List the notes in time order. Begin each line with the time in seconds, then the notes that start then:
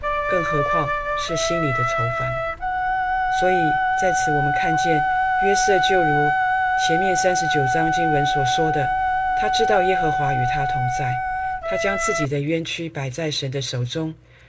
0.01 D5
1.27 E5
2.59 F#5
11.61 E5